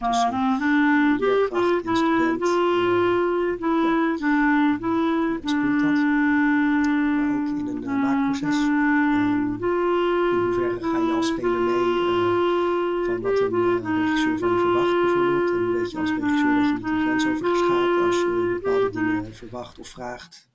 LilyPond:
\new Staff \with { instrumentName = "clarinet" } { \time 4/4 \tempo 4 = 100 ais8 c'8 d'4 g'8 f'8 e'4 | f'2 e'4 d'4 | e'4 d'2.~ | d'4 cis'4 d'2 |
f'2 e'4 f'4~ | f'2 g'8 f'8 dis'4 | f'2~ f'8 dis'8 d'4 | dis'4 f'2 g'8 dis'8 | }